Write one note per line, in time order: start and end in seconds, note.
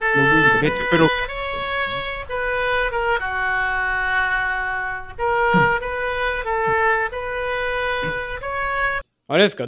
0.01 0.64 A4
0.64 1.28 B4
1.28 2.24 C#5
2.29 2.91 B4
2.91 3.19 A#4
3.19 5.13 F#4
5.18 5.81 A#4
5.81 6.44 B4
6.44 7.09 A4
7.11 8.40 B4
8.41 9.01 C#5